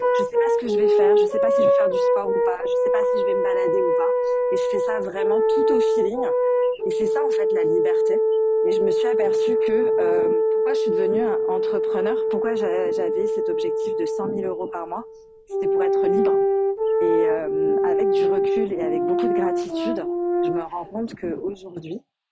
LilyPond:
\new Staff \with { instrumentName = "horn" } { \time 4/4 \tempo 4 = 93 b'8 ais'8 gis'4 cis''4 b'8 ais'8 | b'1 | a'4. b'4 a'4.~ | a'1~ |
a'1~ | a'1 | g'2 a'4 g'4~ | g'4 f'4. e'8 f'4 | }